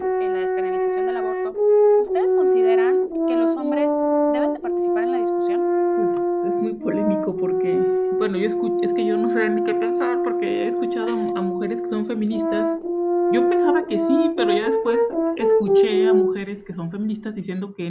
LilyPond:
\new Staff \with { instrumentName = "horn" } { \time 4/4 \tempo 4 = 117 fis'2. gis'4 | fis'2 e'4 d'4~ | d'4 f'2.~ | f'4~ f'16 dis'4 fis'4.~ fis'16~ |
fis'16 f'2.~ f'8.~ | f'1 | e'4 f'2 e'4 | f'8 a'8 ais'8 e'8 a'8 g'8 fis'4 | }